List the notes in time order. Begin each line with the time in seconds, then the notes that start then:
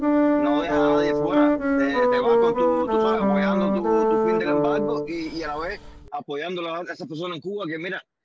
0.00 D4
0.67 D3
1.29 D4
1.58 C#4
1.92 B3
2.23 A#3
2.53 B3
2.86 A3
3.18 G3
3.82 A3
4.42 D3